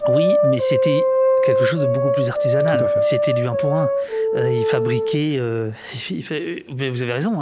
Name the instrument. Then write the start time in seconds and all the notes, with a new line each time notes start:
horn
0.00 D5
0.58 C5
1.74 C#5
2.33 D5
3.49 C#5
4.08 A4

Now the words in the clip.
Oui, mais c'était quelque chose de beaucoup plus artisanal. C'était du un pour un. Euh, il fabriquait. euh, il fait- mais vous avez raison.